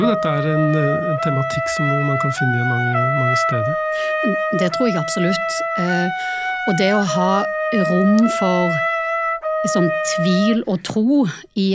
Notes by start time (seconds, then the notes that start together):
0.00 D#5
1.17 E5
2.35 F#5
2.94 E5
3.52 D#5
4.71 E5
5.87 F#5
7.06 D#5
8.22 E5
9.42 D#5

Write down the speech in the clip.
jo dette er en, en tematikk som man kan finne igjen mange, mange steder. Det tror jeg absolutt. Eh, og det å ha rom for sånn tvil og tro i